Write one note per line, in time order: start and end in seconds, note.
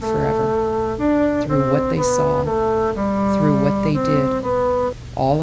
0.00 0.98 A3
0.98 1.47 D4
1.48 1.96 C4
1.96 2.44 B3
2.44 2.93 A3
2.95 3.93 G3
3.93 4.42 C4
4.42 4.91 B3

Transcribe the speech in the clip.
forever through what they saw, through what they did, all